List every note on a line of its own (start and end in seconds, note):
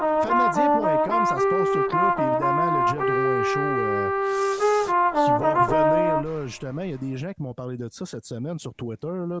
0.00 0.27 D#4
0.29 0.54 F4
0.54 0.81 D4
0.81 1.08 D#4
1.10 1.36 F4
1.36 1.90 G4
1.91 2.16 F4
2.16 2.41 D#4
2.41 2.95 F4
2.99 4.59 G4
4.59 4.86 G#4
4.86 5.13 F4
5.13 5.40 D4
5.42 5.55 D#4
5.55 5.68 F4
5.70 6.24 D#4